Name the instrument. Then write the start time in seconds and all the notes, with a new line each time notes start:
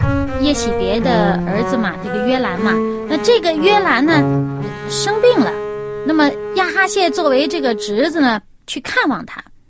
double bass
0.02 C#4
0.27 C4
0.53 A#3
1.01 F3
1.53 F#3
2.04 B3
2.57 A3
3.06 G#3
3.58 F#3
4.10 C#3
4.60 G#3